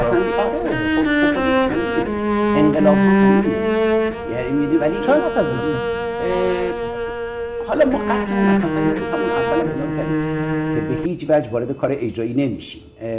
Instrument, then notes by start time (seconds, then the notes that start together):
cello
0.00 A#3
0.71 D#4
1.04 D4
1.34 C4
1.73 A#3
2.05 G#3
2.78 G3
3.43 A3
4.12 A#3
7.93 G#3
8.26 G3
8.62 D#3
8.97 A#3
9.65 D#3